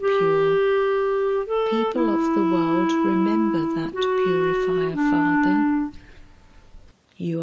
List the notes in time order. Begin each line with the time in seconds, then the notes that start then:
0.00 G4
1.46 A4
1.94 E4
3.93 F#4
4.92 D4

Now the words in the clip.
pure. People of the world remember that purifier Father. You